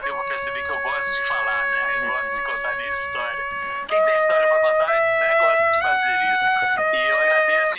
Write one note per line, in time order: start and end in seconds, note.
0.01 3.88 C#5
3.89 4.86 D#5
4.86 5.81 E5
5.81 6.77 F#5
6.77 7.73 D#5